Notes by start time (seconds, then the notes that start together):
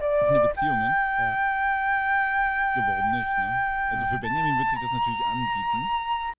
0.00 D5
0.56 G5
4.22 A5
4.75 A#5